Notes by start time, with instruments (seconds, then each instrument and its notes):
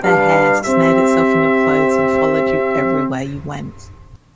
0.00 tuba G3, trombone D4, horn B4, trumpet F5
0.63 trombone C4, tuba C4, horn G4, trumpet E5